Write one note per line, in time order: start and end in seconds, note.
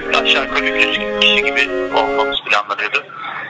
0.00 0.47 A#3
0.00 0.48 C#4
0.00 0.47 G4
0.00 1.41 D#5
0.47 0.70 C4
0.47 0.95 C4
0.47 0.96 G#4
0.72 0.96 D#4
0.95 1.41 G#3
0.95 1.65 G#4
0.95 1.40 C5
1.40 2.35 C#4
1.40 1.63 C#5
1.40 1.65 F5
1.65 1.88 F#4
1.65 1.89 C5
1.65 1.89 D#5
1.89 2.35 G#4
1.89 2.35 C#5
1.89 2.35 F5